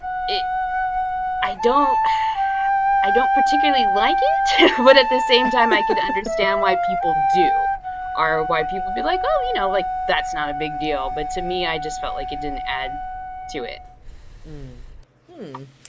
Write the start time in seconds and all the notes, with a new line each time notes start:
0.00 F#5
1.57 A5
2.34 G5
4.66 A5
6.25 E5
6.64 F5
7.00 G5
7.76 F#5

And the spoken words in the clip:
it i don't i don't particularly like it but at the same time i could understand why people do or why people be like oh you know like that's not a big deal but to me i just felt like it didn't add to it Mm. Hmm.